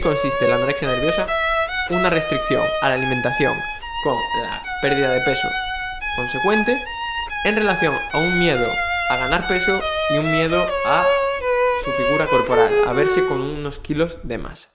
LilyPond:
\new Staff \with { instrumentName = "violin" } { \time 4/4 \tempo 4 = 142 cis''2 dis''4 e''4 | fis''8 e''8 dis''2 gis''4~ | gis''4 ais''2 fis''4~ | fis''2~ fis''16 gis''4.~ gis''16~ |
gis''16 ais''4 gis''2 fis''8.~ | fis''16 f''2 fis''4 dis''8.~ | dis''16 e''8 dis''8 cis''4.~ cis''16 b'4 | cis''4 b'8 a'8 gis'8 fis'4. | }